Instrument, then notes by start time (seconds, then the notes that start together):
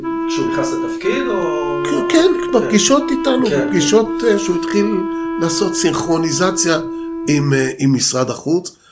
clarinet
0.00 E4
1.00 F4
2.95 E4
3.51 D4
4.00 E4